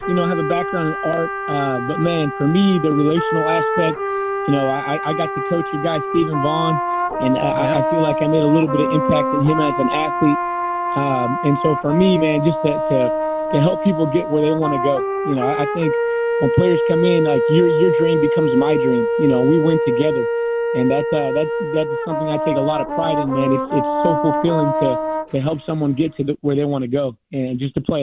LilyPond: \new Staff \with { instrumentName = "trombone" } { \time 4/4 \tempo 4 = 76 g'1 | a'4 g'2. | f'4 dis'2 c'4 | f'2. dis'4~ |
dis'2~ dis'8 f'8 g'8 gis'8 | ais'1~ | ais'1 | dis'4 d'8 c'8 d'4 dis'4 | }